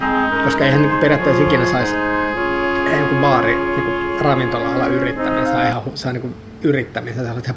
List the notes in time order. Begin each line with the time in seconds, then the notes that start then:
0.00 G#3 C4 D#4 G#4
0.29 C#4 A#4
0.58 D#4 G#4 C5
1.17 F3 F4 C#5
1.76 G#3 D#4 C5
2.33 C#3 F4 C#5
4.55 C#4
5.14 C4 D#4 D#5
5.44 F5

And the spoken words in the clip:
Koska eihän niin kuin periaatteessa ikinä saisi joku baari niin ravintola-ala yrittäminen, se on ihan, se on niin yrittämisen, se on ihan